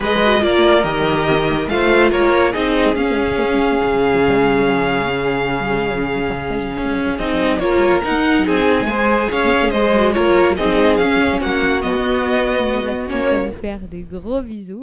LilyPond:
<<
  \new Staff \with { instrumentName = "violin" } { \time 4/4 \tempo 4 = 142 dis''4 d''4 dis''2 | f''4 cis''4 dis''4 f''4~ | f''1~ | f''1~ |
f''4 dis''4 cis''4 fis''4 | gis''2 f''4 dis''4 | cis''4 dis''4 f''4 fis''4 | dis''2. cis''4 | }
  \new Staff \with { instrumentName = "violin" } { \time 4/4 b'4 ais'2. | c''4 ais'4 gis'2~ | gis'1~ | gis'1~ |
gis'2 ais'2 | gis'4 c''4 cis''4 c''4 | ais'4 gis'2 fis'4~ | fis'1 | }
  \new Staff \with { instrumentName = "viola" } { \time 4/4 gis'8 fis'8 f'4 g'2 | f'2 dis'4 cis'4~ | cis'1~ | cis'1~ |
cis'4 dis'4 f'4 dis'4~ | dis'4 gis'2~ gis'8 fis'8 | f'4 dis'4 cis'2 | b2. cis'4 | }
  \new Staff \with { instrumentName = "cello" } { \time 4/4 gis4 ais4 dis2 | a4 ais4 c'4 cis'4~ | cis'4 cis2.~ | cis1 |
cis'4 c'4 ais4 dis'4 | c'4 gis4 cis'4 gis4 | ais4 c'4 cis'4 ais4 | b2. ais4 | }
>>